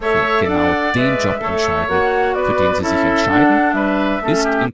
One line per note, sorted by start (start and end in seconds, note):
0.00 0.45 A3
0.00 0.95 A4
0.00 0.44 C#5
0.00 0.48 E5
0.44 0.93 D4
0.44 1.37 D5
0.44 0.95 F#5
0.94 1.40 G#3
0.94 1.39 B4
0.94 1.89 E5
1.39 1.87 A3
1.39 1.86 A4
1.39 2.36 C#5
1.87 2.34 A#3
1.87 2.80 F#4
1.87 2.34 F#5
2.34 2.81 B3
2.34 2.81 B4
2.34 2.81 D5
2.80 3.28 C#4
2.80 3.27 E4
2.80 3.75 A4
2.80 3.29 E5
3.27 4.21 D4
3.27 3.73 D4
3.27 3.72 F#5
3.72 4.20 G3
3.72 4.22 B4
3.72 4.66 E5
4.21 4.68 A3
4.21 4.68 C#4
4.21 4.44 A4
4.44 4.67 G4